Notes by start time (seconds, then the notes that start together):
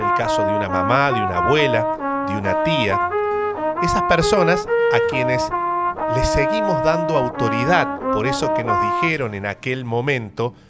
0.00 F4
0.23 D#4
0.67 C#4
1.09 F#4
1.34 F4
1.56 D#4
1.98 C#4
2.44 D#4
2.90 F4
3.10 G#4
3.56 D#4
3.76 F4
4.20 G#4
4.67 A#4
5.11 D#4
5.50 F4
6.00 D#4
7.33 C#4
8.02 C4
8.22 C#4
8.41 D#4
8.67 F4